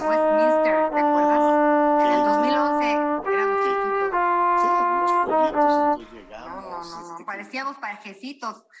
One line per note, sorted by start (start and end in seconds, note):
0.00 0.91 D#4
0.91 3.22 D4
3.25 4.12 G4
4.12 5.27 F4
5.29 5.52 D#4
5.53 5.99 D4